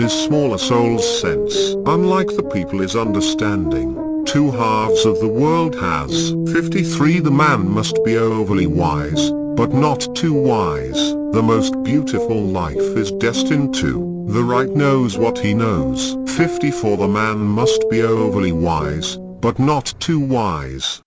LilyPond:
\new Staff \with { instrumentName = "tuba" } { \time 4/4 \tempo 4 = 99 dis'8 cis'8 c'8 ais8 gis8 g8 gis4 | cis'4 dis'4 e'8 dis'8 cis'8 b8 | a4 b4 e2~ | e4 a4 d4 d'4 |
b4 a4 d'4 c'4 | ais8 fis8 g4 c'4 f4 | g4 b4 c'4 f'4 | gis4 a4 b4 fis4 | }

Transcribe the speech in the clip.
is smaller soul's sense. Unlike the people is understanding, two halves of the world has. 53 The man must be overly wise, but not too wise. The most beautiful life is destined to, the right knows what he knows. 54 The man must be overly wise, but not too wise.